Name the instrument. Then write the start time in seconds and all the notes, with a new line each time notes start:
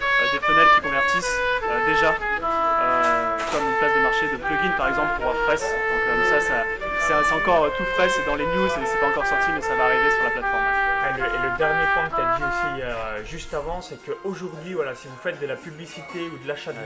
oboe
0.00 C#5
0.41 D5
0.82 C#5
1.22 B4
1.61 A4
2.19 G#4
2.40 E4
3.58 A4
4.42 G4
4.81 F4
5.19 A#4
5.60 A4
6.80 D5
7.62 C5
8.38 B4
8.79 A4
9.19 G4
9.61 A4
10.40 G4
11.19 F4
11.59 G4
12.11 E4
12.39 F4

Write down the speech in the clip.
euh, des fenêtres qui convertissent euh, déjà, comme une place de marché de plugin par exemple pour WordPress. Donc ça, ça c'est encore tout frais, c'est dans les news et c'est pas encore sorti, mais ça va arriver sur la plateforme. Et, le, dernier point que tu as dit aussi juste avant, c'est qu'aujourd'hui, voilà, si vous faites de la publicité ou de l'achat de